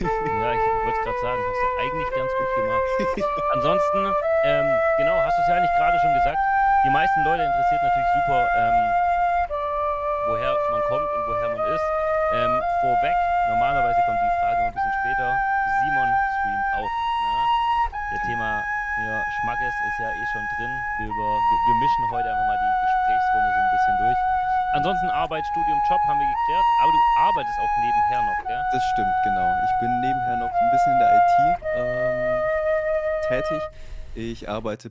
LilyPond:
\new Staff \with { instrumentName = "flute" } { \time 4/4 \tempo 4 = 57 a'4 b'4 c''4 d''4 | e''4 f''4 g''4 f''4~ | f''4 d''2 dis''4 | f''2 g''2 |
ais''4 gis''2. | ais''4 fis''2. | gis''4 ais''4 gis''4 fis''4~ | fis''4 f''4 dis''2 | }